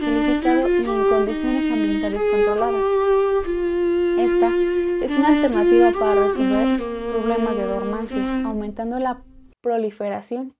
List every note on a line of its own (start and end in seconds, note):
0.00 0.42 D4
0.42 0.63 E4
0.63 0.84 F4
0.85 1.26 G4
1.26 2.13 D#4
2.15 2.58 G#4
2.58 3.44 G4
3.45 5.07 F4
5.07 5.50 D4
5.53 5.94 F4
5.94 6.35 G4
6.35 6.78 C4
6.78 8.08 A#3
8.10 8.53 C4